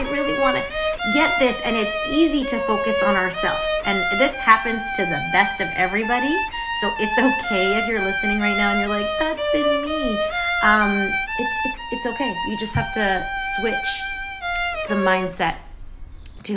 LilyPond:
\new Staff \with { instrumentName = "violin" } { \time 4/4 \tempo 4 = 125 cis''4. dis''8 f''4 dis''4~ | dis''4 cis''2 dis''4 | f''4 g''2.~ | g''8 a''4 ais''4 a''4 f''8~ |
f''8 g''4 f''4 dis''4 d''8~ | d''8 dis''4 f''4 g''4 a''8~ | a''8 ais''2 g''4.~ | g''2 f''8. dis''16 cis''4 | }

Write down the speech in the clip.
I really want to get this. And it's easy to focus on ourselves. And this happens to the best of everybody. So it's okay if you're listening right now and you're like, that's been me. Um, it's, it's, it's okay. You just have to switch the mindset to